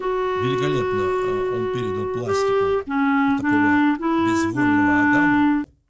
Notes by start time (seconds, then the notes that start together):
0.00 F#4
2.25 G4
2.86 C#4
3.40 D4
3.98 E4
4.53 D4